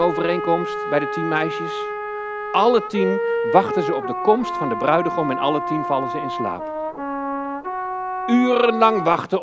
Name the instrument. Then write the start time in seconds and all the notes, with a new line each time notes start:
trombone
0.00 G#4
2.93 A#4
3.66 G#4
4.02 F#4
4.40 F4
6.57 D#4
6.96 C#4
7.63 F#4